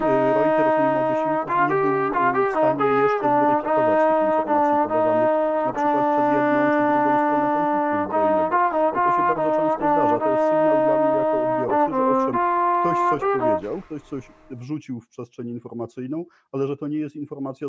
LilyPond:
\new Staff \with { instrumentName = "trombone" } { \time 4/4 \tempo 4 = 141 dis'2.~ dis'8 f'8 | g'4 f'8 g'8 dis'8 gis'4 d'8~ | d'8 dis'2 d'4 dis'8~ | dis'4. d'2~ d'8~ |
d'2. dis'4 | f'8 dis'8 f'4 dis'4 d'4 | dis'2.~ dis'8 d'8 | c'4 f'2 g'8 dis'8 | }